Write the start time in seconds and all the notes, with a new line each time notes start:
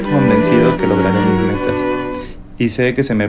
0.00 G3 D4 B4
0.07 B4
0.40 E3 G4
0.77 F#3 C#4 F#4 A#4
1.13 D4
1.36 E4
1.51 B2 D4 B4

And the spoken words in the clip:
convencido que lograré mis metas. Y sé que se me